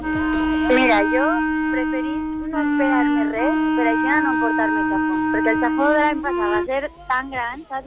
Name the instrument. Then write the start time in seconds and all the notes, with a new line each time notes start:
clarinet
0.00 D#4
2.51 D4
3.34 D#4
6.24 F4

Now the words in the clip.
Mira, jo preferís no esperar-me res per això no portar-me xafons, perquè el xafó de l'any passat va ser tan gran, saps?